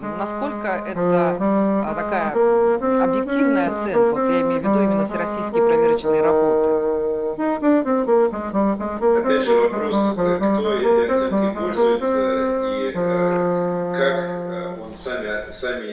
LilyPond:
\new Staff \with { instrumentName = "bassoon" } { \time 4/4 \tempo 4 = 130 gis2 f4 g4 | gis4 ais4 c'4 cis'4 | gis8 ais8 c'4 g4 gis4 | ais4 dis2. |
dis'8 d'8 c'8 ais8 gis8 g8 gis8 ais8 | c'8 ais8 gis8 g8 f8 g8 gis8 ais8 | c'8 g8 gis8 ais8 c'2 | f1 | }